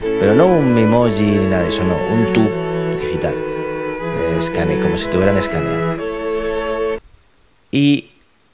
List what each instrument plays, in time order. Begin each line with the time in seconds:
0.00 cello A2, viola C#4, violin E4 A4
0.48 viola D4, violin B4
0.99 cello A3, viola E4, violin A4 C#5
1.47 cello G#3
1.98 cello F#3, viola F#4
2.50 cello E3
2.99 cello D#3, violin B4
3.98 cello E3, viola E4, violin G#4
4.51 cello F#3, violin A4
4.97 cello G#3, violin B4 E5
5.50 cello E3, violin G#4
5.98 cello A3, violin A4 C#5